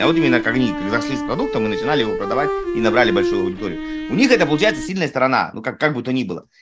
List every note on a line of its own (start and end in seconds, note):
0.00 0.43 E4
0.43 1.32 D4
1.34 2.21 A4
2.21 2.63 G4
2.63 3.52 F4
3.58 4.89 D#4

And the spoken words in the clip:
а вот именно как они как зашли с продуктом и начинали его продавать и набрали большую аудиторию. У них это получается сильная сторона, ну как, как бы то ни было.